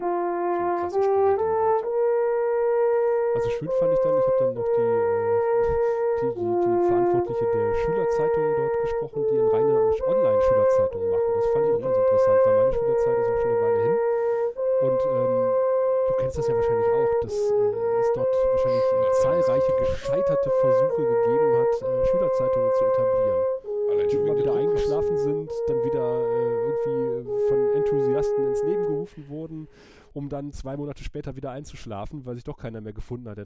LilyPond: \new Staff \with { instrumentName = "horn" } { \time 4/4 \tempo 4 = 66 f'4 g'8 a'8 ais'2 | c''4 ais'2 f'4 | ais'2 a'4 c''4 | ais'4 c''4 ais'2 |
c''2 ais'4 gis'8 ais'8 | c''2 cis''8 c''8 ais'4 | c''2 gis'2 | ais'2 gis'2 | }